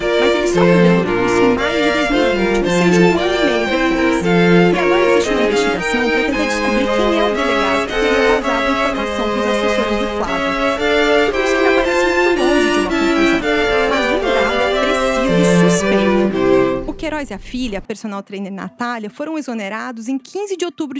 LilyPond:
<<
  \new Staff \with { instrumentName = "violin" } { \time 4/4 \tempo 4 = 114 d''4 c''4 ais'4 f''4~ | f''4 a''4 g''2 | f''4 cis''4 dis''8 f''8 g''4 | gis''4 dis''4 e''4 fis''4 |
e''4 dis''2~ dis''8 e''8~ | e''8 f''4 g''4 a''4 ais''8~ | ais''8 a''8 g''8 f''4 g''8 f''4 | e''4 d''2 c''4 | }
  \new Staff \with { instrumentName = "violin" } { \time 4/4 ais'4 a'4 f'4 d''4 | c''8 ais'8 c''8 a'8 d''4 c''8 ais'8 | a'4 ais'4 gis'4 ais'4 | c''2 cis''4 dis''4 |
cis''4 c''2~ c''8 cis''8~ | cis''8 d''4 c''2 d''8~ | d''8 e''4 d''4. c''8 d''8~ | d''8 c''4. b'4 g'4 | }
  \new Staff \with { instrumentName = "viola" } { \time 4/4 f'4. c'8 d'4 ais'4 | f'2. e'4 | f'2 dis'2~ | dis'4 gis'2 a'4 |
gis'1~ | gis'8 a'4 g'4 f'4.~ | f'8 e'4 a'4 g'4.~ | g'4 a'4 g'8 f'8 e'4 | }
  \new Staff \with { instrumentName = "cello" } { \time 4/4 ais4 f4 ais,4 ais4 | a8 g8 f4 ais4 c'4 | f4 ais4 c'8 cis'8 dis'4 | gis2 cis'4 c'4 |
cis'4 gis2~ gis8 cis'8~ | cis'8 d'4 e'4 f'4 d'8~ | d'8 cis'4 d'8 c'8 b8 a8 b8 | c'4 f4 g4 c4 | }
>>